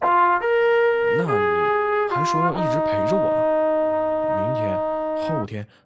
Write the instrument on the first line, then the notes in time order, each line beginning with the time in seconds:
trombone
0.02 F4
0.40 A#4
1.28 G#4
2.10 F4
2.56 D#4